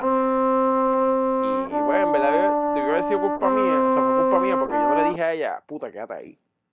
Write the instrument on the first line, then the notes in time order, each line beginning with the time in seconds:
trombone
0.00 C4
1.69 D4
3.41 C4
4.70 D4